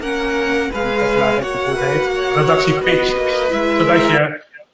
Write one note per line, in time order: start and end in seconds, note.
0.00 0.70 A#3
0.00 0.71 C#4
0.00 0.70 A#4
0.00 0.72 F#5
0.70 1.41 G#3
0.70 1.40 G#4
0.70 1.39 B4
0.70 1.41 F5
1.39 2.81 A#3
1.39 3.49 F#4
1.39 1.74 C#5
1.39 2.81 F#5
1.75 2.10 B4
2.14 2.81 C#5
2.81 3.15 B3
2.81 3.85 B4
2.81 3.51 D#5
3.15 3.50 A#3
3.49 4.18 G#3
3.49 4.18 E4
3.49 4.18 E5
3.85 4.18 A#4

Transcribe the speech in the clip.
uh, moet ik even nadenken hoe het heet. Redactie Pitches. Zodat je